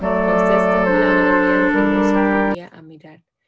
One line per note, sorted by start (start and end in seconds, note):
0.00 1.71 F#3
0.00 0.86 A3
0.00 2.14 A4
0.00 0.85 D5
0.85 2.55 D4
0.85 1.70 C5
1.72 2.55 G3
1.72 2.55 A#4
2.14 2.55 G4